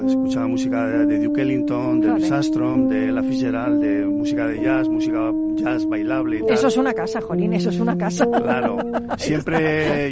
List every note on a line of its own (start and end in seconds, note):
0.00 0.90 C4
0.90 1.81 D4
1.81 2.72 D#4
2.73 3.62 C4
3.62 4.53 D4
4.57 6.38 D#4
6.40 7.29 A3
7.29 8.17 F3
8.17 9.07 A#3